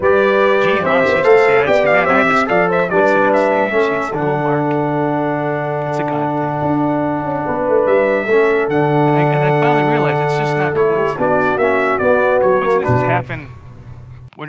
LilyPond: <<
  \new Staff \with { instrumentName = "trumpet" } { \time 4/4 \tempo 4 = 145 d''2 e''4 f''4 | g''8 f''8 e''4 f''8 e''8 d''4 | e''2 fis''2~ | fis''1~ |
fis''2. e''4~ | e''4 fis''2.~ | fis''2 cis''4 d''4 | e''4 d''4 cis''4 b'4 | }
  \new Staff \with { instrumentName = "horn" } { \time 4/4 b'2 c''2 | d''4 c''8 e''8 d''8 c''8 b'4~ | b'4 a'2.~ | a'1~ |
a'2 b'2 | a'1~ | a'2~ a'8 g'8 fis'4~ | fis'1 | }
  \new Staff \with { instrumentName = "trombone" } { \time 4/4 g'2. a'4 | g'2 a'4 d'4~ | d'4 cis'4 d'2~ | d'1~ |
d'1 | cis'4 d'2.~ | d'2 e'4 d'4 | cis'4 b4. ais8 d'4 | }
  \new Staff \with { instrumentName = "tuba" } { \time 4/4 g2 c'8 b8 a4 | b4 c'4 f4 g4~ | g4 a4 d2~ | d1 |
d'4. cis'8 b8 a8 g4 | a4 d2.~ | d2 a4 b4 | ais4 b4 fis4 b,4 | }
>>